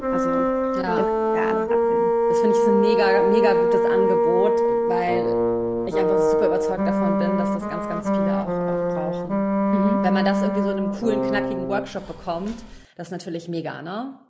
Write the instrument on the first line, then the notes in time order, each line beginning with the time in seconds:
bassoon
0.00 C4
0.85 A3
1.67 A#3
5.05 A#2
5.90 D#3
6.76 G3
7.59 G#3
8.03 G3
8.44 F3
9.28 G3
11.01 C3